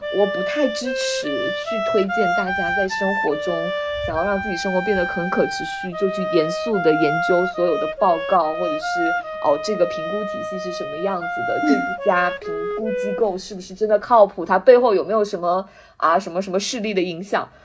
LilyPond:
\new Staff \with { instrumentName = "clarinet" } { \time 4/4 \tempo 4 = 145 d''2 c''4 d''4 | e''4 f''4 g''4 a''4 | d''2 g''2~ | g''2~ g''16 dis''4.~ dis''16~ |
dis''16 f''2 dis''4 cis''8.~ | cis''16 dis''4 f''4 dis''4.~ dis''16~ | dis''2. f''4~ | f''4 cis''4 gis'4 b'4 | }